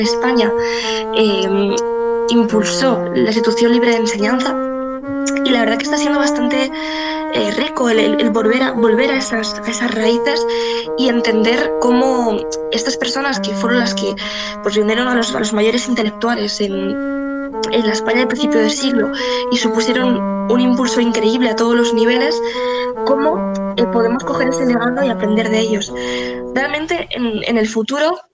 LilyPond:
\new Staff \with { instrumentName = "bassoon" } { \time 4/4 \tempo 4 = 72 ais4 a4 ais4 f4 | ais4 c'4 cis'4 d'4 | dis'4. d'8 c'8 ais8 gis4 | ais4 dis2. |
g4 gis2. | cis'4 a4 d'8 cis'8 b8 a8 | g4 a4 ais4 b8 a8 | g8 fis8 e4 fis4 b,4 | }